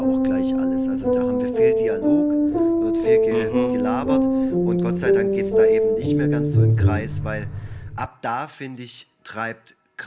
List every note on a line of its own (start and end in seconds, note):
0.00 1.00 C4
1.03 1.53 B3
1.53 2.01 A3
2.01 2.51 D4
2.54 3.03 E4
3.03 3.52 A3
3.52 4.02 B3
4.05 4.50 C4
4.50 5.00 F3
5.04 5.51 G3
5.51 6.01 A3
6.03 6.52 D3
6.52 6.77 A2
6.78 7.03 G2